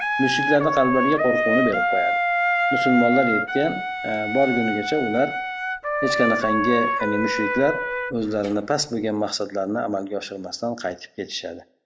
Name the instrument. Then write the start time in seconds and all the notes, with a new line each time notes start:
trumpet
0.00 G#5
0.59 C#5
1.17 D#5
1.72 F5
3.47 F#5
5.83 D5
6.41 C#5
6.99 B4